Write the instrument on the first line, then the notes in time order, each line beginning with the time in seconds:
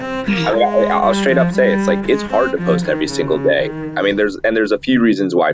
cello
0.00 C4
0.28 A#3
0.52 G#3
1.03 G3
1.29 F3
1.52 G3
2.05 G#3
2.29 C4
2.58 F3
2.84 D#3
3.07 C#3
3.58 D#3